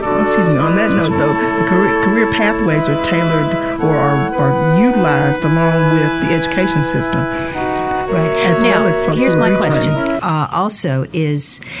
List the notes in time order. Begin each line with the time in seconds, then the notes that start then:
0.00 D3 F#4 A4 D5
0.55 G#3 E4 B4
1.08 A3 A4 C#5
2.69 G#3 B4 E5
3.77 A3 C#5 F#5
4.31 B3 B4
4.87 D#4
5.38 E3 E4 G#5
6.97 E4
7.53 D#4 F#4 F#5
8.06 A#3 C#5 E5
9.15 B3 B4 D#5
9.64 D#4 A#4
9.92 C#4 E4 E5